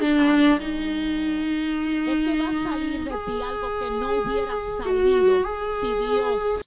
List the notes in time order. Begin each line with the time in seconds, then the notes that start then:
0.00 D4
0.59 D#4
3.10 G#4
4.85 F#4
5.43 G#4